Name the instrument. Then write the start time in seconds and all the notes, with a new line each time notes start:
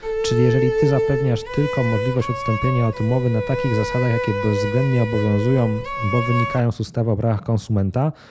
viola
0.02 A4
1.45 B4
2.20 C#5
2.92 B4
5.84 C#5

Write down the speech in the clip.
Czyli jeżeli ty zapewniasz tylko możliwość odstąpienia od umowy na takich zasadach, jakie bezwzględnie obowiązują, bo wynikają z ustawy o prawach konsumenta,